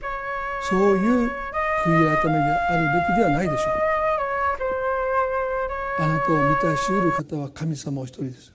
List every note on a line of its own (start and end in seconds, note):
0.01 1.52 C#5
1.52 2.26 D#5
2.26 3.40 F5
3.43 4.18 D#5
4.18 4.56 C#5
4.59 5.69 C5
5.69 7.19 C#5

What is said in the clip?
そういう悔い改めであるべきではないでしょうか。あなたを満たしうる方は神様お一人です。